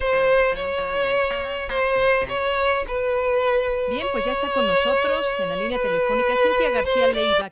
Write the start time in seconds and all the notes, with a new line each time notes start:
0.00 C5
0.55 C#5
1.69 C5
2.28 C#5
2.87 B4
4.00 C#5
5.71 B4
6.84 C5
7.14 D5